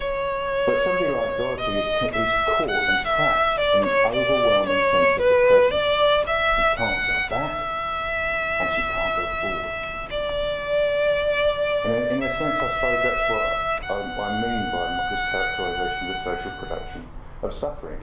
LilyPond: \new Staff \with { instrumentName = "violin" } { \time 4/4 \tempo 4 = 113 cis''2. dis''4 | e''4 fis''8. e''4 d''8 cis''8 d''16~ | d''8. cis''4 b'4 d''4 e''16~ | e''8. fis''4 e''2~ e''16~ |
e''2. d''4~ | d''2. e''4~ | e''2 fis''2~ | fis''1 | }